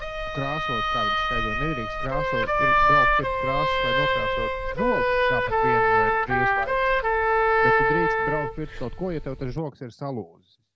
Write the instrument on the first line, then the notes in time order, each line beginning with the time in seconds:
oboe
0.00 D#5
2.10 C5
2.46 D5
3.22 C5
4.76 B4
5.50 A4
6.28 G4
6.66 C5
7.03 A4